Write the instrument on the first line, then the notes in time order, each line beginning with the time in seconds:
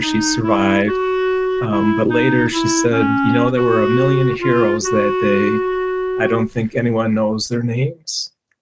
clarinet
0.00 D#4
0.41 E4
0.84 F#4
1.69 E4
2.06 D#4
2.50 E4
2.88 C#4
3.54 F#4
4.38 F4
4.81 F#4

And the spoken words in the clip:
She survived. Um, but later she said, you know, there were a million heroes that day. I don't think anyone knows their names,